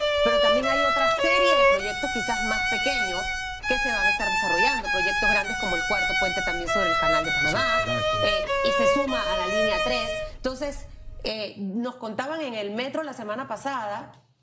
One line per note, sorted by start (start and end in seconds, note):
0.00 0.61 D5
0.63 1.18 E5
1.18 1.79 C#5
1.79 3.60 F#5
3.63 4.19 G#5
4.19 4.80 A5
4.84 5.43 G#5
5.43 6.64 F#5
6.67 7.24 E5
7.24 7.54 F#5
7.56 7.85 E5
7.85 8.45 D#5
8.47 9.07 C#5
9.08 10.29 D#5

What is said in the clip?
pero también hay otra serie de proyectos quizás más pequeños que se van a estar desarrollando, proyectos grandes como el cuarto puente también sobre el canal de Panamá, gran estudio. eh, y se suma a la línea 3. Entonces, eh, nos contaban en el metro la semana pasada